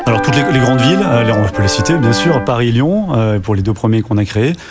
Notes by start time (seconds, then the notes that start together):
0.00 B3 D4 G4 G5
0.27 F5
0.51 C4 E5
0.57 C4
1.00 F#3 A4 D5
1.27 A3
1.51 D3 D4 G4 C5
1.76 F#4
1.99 G3 G4 B4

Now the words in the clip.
Alors, toutes les, les grandes villes, euh, je peux les citer, bien sûr. Paris, Lyon, euh, pour les deux premiers qu'on a créés.